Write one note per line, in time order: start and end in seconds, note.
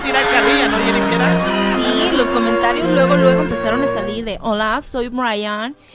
0.00 0.72 C#4
0.00 1.40 C#4
0.00 0.73 G#4
0.00 0.70 F5
0.73 1.07 G3
0.73 1.42 A#4
0.73 2.11 D#5
1.09 1.43 F3
1.40 1.76 G3
1.40 2.45 C4
1.40 4.21 F4
1.76 2.11 A3
2.11 2.80 A#3
2.11 2.81 C#5
2.47 3.17 A#3
2.81 3.51 F3
2.81 3.49 C5
3.17 3.48 A3
3.48 4.20 A#2
3.48 4.18 A#3
3.48 4.19 C#5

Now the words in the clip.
tirar carrilla, ¿no, Jennifer? Sí, los comentarios luego, luego empezaron a salir de, hola, soy Brian